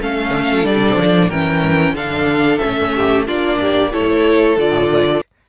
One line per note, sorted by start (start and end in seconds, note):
0.00 0.64 A3
0.00 0.65 C#4
0.00 1.29 A4
0.00 0.65 F5
0.64 0.96 G3
0.64 1.31 D4
0.64 1.30 D5
0.96 1.29 F3
1.29 1.93 E3
1.29 1.95 C#4
1.29 1.94 A#4
1.29 1.95 G5
1.93 2.58 D3
1.93 2.60 D4
1.93 2.93 A4
1.93 2.57 F5
2.57 3.26 C#4
2.57 3.23 E5
2.64 3.28 A3
2.95 3.26 G4
3.26 3.93 A#3
3.26 3.91 D4
3.26 3.59 F4
3.26 3.92 D5
3.60 3.92 G4
3.91 4.57 A3
3.91 4.57 E4
3.91 5.22 A4
3.91 4.58 C#5
4.57 5.22 D3
4.57 5.22 F4
4.57 5.22 D5